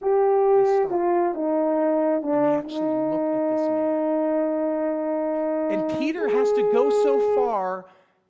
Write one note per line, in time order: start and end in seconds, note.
0.01 0.90 G4
0.90 1.34 F4
1.34 2.22 D#4
2.22 2.64 D4
2.64 6.17 D#4
6.17 7.49 G#4